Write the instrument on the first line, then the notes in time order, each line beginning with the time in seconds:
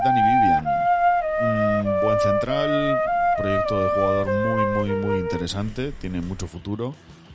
flute
0.00 G5
0.64 F5
1.21 D#5
1.84 D5
2.46 D#5
3.07 F5
3.35 D#5
3.64 D5
4.25 C5
4.86 A#4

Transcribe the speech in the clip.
Dani Vivian. Mm, buen central, proyecto de jugador muy, muy, muy interesante, tiene mucho futuro.